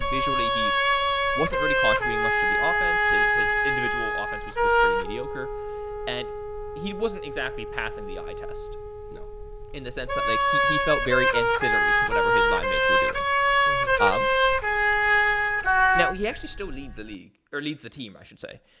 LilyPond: \new Staff \with { instrumentName = "oboe" } { \time 4/4 \tempo 4 = 119 cis''2. c''4 | gis'1~ | gis'4 ais'4 gis'2~ | gis'1~ |
gis'1 | cis''2 c''8 ais'8 gis'4 | ais'4 c''4 cis''4. c''16 ais'16 | c''4 gis'2 fis'4 | }